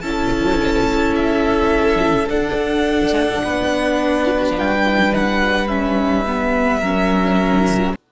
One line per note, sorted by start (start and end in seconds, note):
0.00 2.28 C#4
0.00 2.27 E4
0.00 3.42 A4
0.00 1.13 A5
1.15 2.28 E5
2.27 5.67 D4
2.27 3.42 D4
2.27 4.56 F#5
3.43 4.57 B3
3.43 6.79 B4
4.58 6.81 G3
4.58 5.14 G5
5.14 5.67 F#5
5.67 6.24 C#4
5.67 7.94 E5
6.26 6.83 B3
6.79 7.94 F#3
6.79 7.96 C#4
6.79 7.93 A#4